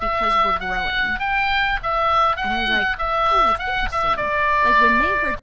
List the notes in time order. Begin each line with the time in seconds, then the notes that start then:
0.00 E5
0.60 F#5
1.19 G5
1.82 E5
2.36 F#5
2.98 E5
3.58 F#5
3.91 E5
4.17 D5